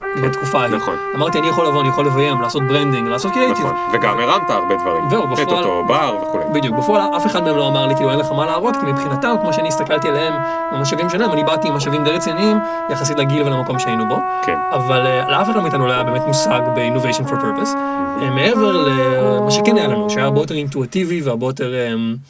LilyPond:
\new Staff \with { instrumentName = "trombone" } { \time 4/4 \tempo 4 = 94 g'2 f'2 | g'4 f'2.~ | f'4. dis'4 d'4 dis'8~ | dis'4. cis'4 dis'4 e'8~ |
e'4. dis'4 e'4.~ | e'4. fis'2~ fis'8~ | fis'4 dis'2 cis'4~ | cis'4 c'4 gis2 | }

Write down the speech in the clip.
כן, בתקופה ההיא. נכון. אמרתי, אני יכול לבוא, אני יכול לביים, לעשות branding, לעשות קריאיטיב. נכון, וגם הרמת הרבה דברים. זהו, בפועל... את אותו בר וכולי. בדיוק, בפועל אף אחד מהם לא אמר לי, כאילו, אין לך מה להראות, כי מבחינתם, כמו שאני הסתכלתי עליהם, עם המשאבים שלהם, אני באתי עם משאבים די רציניים, יחסית לגיל ולמקום שהיינו בו. כן. אבל uh, לאף אחד מאיתנו לא היה באמת מושג ב-innovation for purpose. Mm-hmm. מעבר למה שכן היה לנו, שהיה הרבה יותר אינטואטיבי והרבה יותר